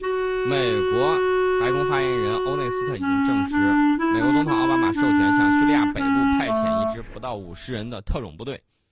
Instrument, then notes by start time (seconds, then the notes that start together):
clarinet
0.00 F#4
2.98 C#4
3.50 D4
3.98 E4
4.19 D4
4.45 E4
4.94 D4
5.95 C#4
6.45 A3